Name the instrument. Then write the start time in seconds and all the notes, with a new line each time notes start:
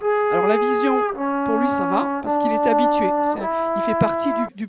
trombone
0.00 G#4
1.14 C#4
2.24 D4
3.40 E4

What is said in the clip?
Alors la vision, pour lui, ça va parce qu'il est habitué. il fait partie du,